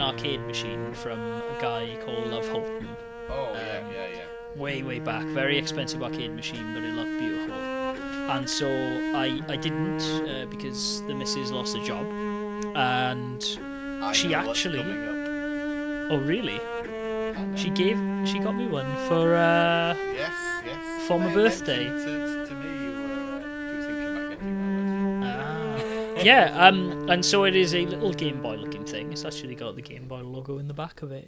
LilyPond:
\new Staff \with { instrumentName = "cello" } { \time 4/4 \tempo 4 = 64 ais,4 ais4 a4 ais4~ | ais4 dis2 dis'4 | c'8 cis'8 dis'4 dis4 gis4~ | gis2~ gis8 cis'4 d'8~ |
d'4. ais8 a8 g4. | c'8 d'8 g'8 f'8 e'4 d'4 | cis'4 d'4 g4 a4 | d1 | }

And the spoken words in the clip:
arcade machine from a guy called Love Hultén. Oh yeah, Um, yeah, yeah. Way way back, very expensive arcade machine, but it looked beautiful. And so I I didn't uh, because the missus lost a job, and I she actually- what's coming up. oh really? I know. She gave she got me one for uh Yes, yes. For my birthday. To, to me, you were uh, you were thinking about getting one of those for you. Ah, yeah. Um, and so it is a little Game Boy looking thing. It's actually got the Game Boy logo in the back of it.